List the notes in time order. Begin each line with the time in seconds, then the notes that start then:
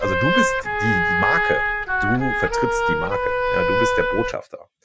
0.00 C5
0.64 G#4
1.86 F#4
2.19 G#4
2.50 A#4
3.10 B4